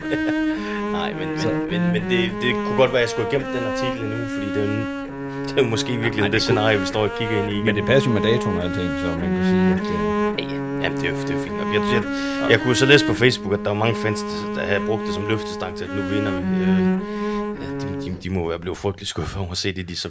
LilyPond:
\new Staff \with { instrumentName = "cello" } { \time 4/4 \tempo 4 = 106 dis'4 gis4 dis4 f8 fis8 | gis4 ais4 c'4 cis'4~ | cis'4 cis2~ cis16 cis'8.~ | cis'16 ais4 gis2 cis'8.~ |
cis'16 fis4 gis4 cis4.~ cis16~ | cis16 gis4 cis'4 dis'4 gis8.~ | gis1 | cis'4 fis4 gis4 cis4 | }